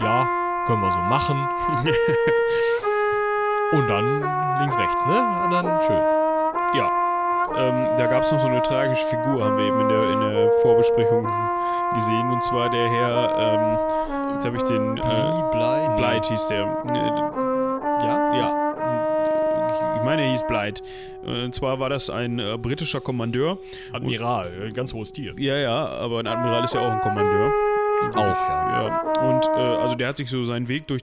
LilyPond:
\new Staff \with { instrumentName = "trombone" } { \time 4/4 \tempo 4 = 64 f'2 ais'4 gis'4~ | gis'8 fis'8 f'4 dis'4 f'4 | dis'2 c'4 ais4 | f'2 dis'4 cis'8 c'8 |
dis'2 d'8 c'8 d'4 | dis'2 fis'2~ | fis'1 | e'8 fis'8 gis'4 fis'8. e'16 dis'4 | }